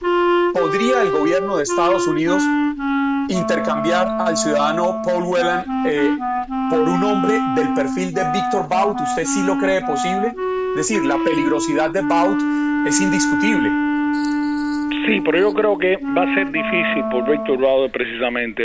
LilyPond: \new Staff \with { instrumentName = "clarinet" } { \time 4/4 \tempo 4 = 109 f'4 g'2 f'4 | d'4 cis'4 a2~ | a4.~ a16 b8 c'8 d'8 b8 c'16~ | c'2~ c'8. b4 a16~ |
a16 b8 cis'4 b4 fis'4 e'16~ | e'4.~ e'16 d'2~ d'16~ | d'1~ | d'4 cis'4 a2 | }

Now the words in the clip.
¿Podría el gobierno de Estados Unidos intercambiar al ciudadano Paul Whelan eh, por un hombre del perfil de Víctor Baut? ¿Usted sí lo cree posible? Es decir, la peligrosidad de Baut es indiscutible. Sí, pero yo creo que va a ser difícil por Víctor Browder precisamente.